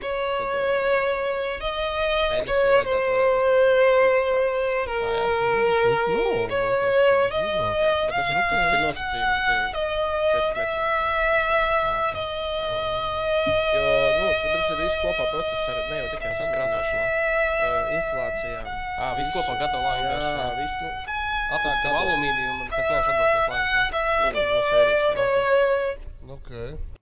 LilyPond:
\new Staff \with { instrumentName = "violin" } { \time 4/4 \tempo 4 = 74 cis''2 dis''4 cis''8 c''8~ | c''2 ais'2 | cis''4 dis''4 f''4 fis''4 | dis''4 e''2 dis''4~ |
dis''1 | e''2. fis''4~ | fis''2 gis''2 | e''4 fis''8 e''8 d''4 cis''4 | }